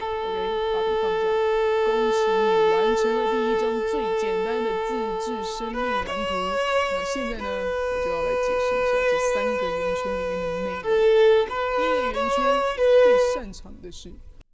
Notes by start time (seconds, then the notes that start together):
0.00 A4
5.73 B4
6.06 C#5
7.39 B4
10.83 A4
11.49 B4
12.13 C#5
12.77 B4